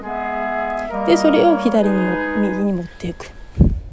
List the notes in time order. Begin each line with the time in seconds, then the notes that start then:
0.00 G#3 B3 G#4 E5
0.88 G3 A#3 A#4 D#5
1.34 C#5
1.77 G#3 D#4 G#4 B4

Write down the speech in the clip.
でそれを左にも右に持っていく。